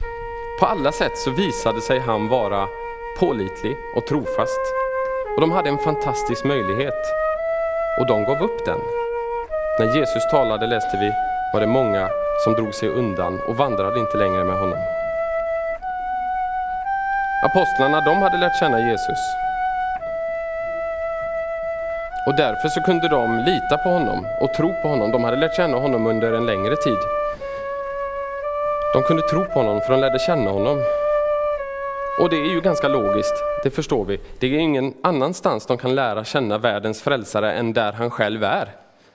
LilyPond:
\new Staff \with { instrumentName = "flute" } { \time 4/4 \tempo 4 = 57 ais'1 | c''4 gis'4 cis''8 dis''8 e''4 | ais'4 dis''8 e''8 fis''4 e''8 d''8 | cis''4 d''4 e''4 fis''4 |
g''2 fis''4 e''4~ | e''4 fis''2 e''4~ | e''4 d''4 cis''4 d''4 | e''4 d''4 cis''4 d''4 | }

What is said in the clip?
På alla sätt så visade sig han vara pålitlig och trofast. Och de hade en fantastisk möjlighet och de gav upp den. När Jesus talade, läste vi, var det många som drog sig undan och vandrade inte längre med honom. Apostlarna de hade lärt känna Jesus. Och därför så kunde de lita på honom och tro på honom. De hade lärt känna honom under en längre tid. De kunde tro på honom för de lärde känna honom. Och det är ju ganska logiskt, det förstår vi. Det är ingen annanstans de kan lära känna världens frälsare än där han själv är.